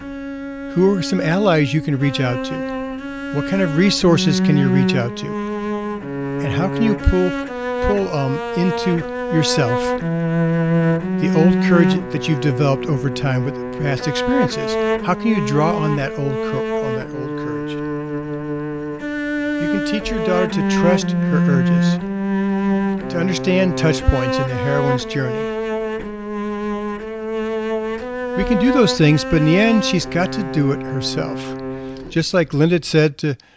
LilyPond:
\new Staff \with { instrumentName = "cello" } { \time 4/4 \tempo 4 = 60 cis'2 c'4 cis'4 | fis4 gis4 cis4 cis'8 b8 | ais4 b4 e4 fis4 | b,2 b8 a8 gis4 |
a4 d2 d'4 | a8 g8 f4 g4 c4 | c'8 b8 a4 gis4 a4 | b4 c'4 c2 | }